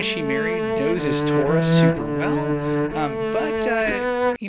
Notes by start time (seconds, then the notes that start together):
0.00 A3
0.98 D3
1.47 E3
1.95 D3
2.90 A3
3.90 B3